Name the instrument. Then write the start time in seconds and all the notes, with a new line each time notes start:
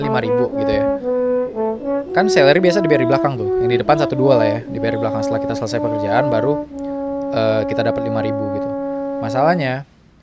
horn
0.00 A3
0.22 B3
0.50 C#4
1.00 B3
1.53 A3
1.79 C#4
2.06 F#4
2.55 E4
3.32 F#4
3.85 E4
4.10 D4
4.64 C#4
5.65 D4
6.68 C#4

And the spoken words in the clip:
5000 gitu ya. kan salary biasa dibayar di belakang tuh. Yang di depan satu dua lah ya dibayar di belakang setelah kita selesai pekerjaan baru eh, kita dapat 5000 gitu. Masalahnya